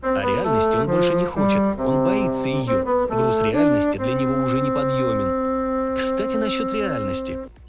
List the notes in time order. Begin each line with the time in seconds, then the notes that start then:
0.02 C4
0.21 B3
0.43 A3
0.85 F3
1.35 G3
1.76 C3
2.66 C4
2.85 B3
3.09 A3
3.52 D4
3.97 C4